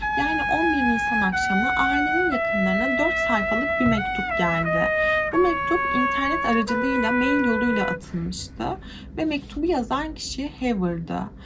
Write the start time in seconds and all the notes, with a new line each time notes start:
0.00 G#5
1.32 F#5
2.31 E5
3.97 F#5
4.30 E5
4.64 D#5
5.32 C#5
6.67 B4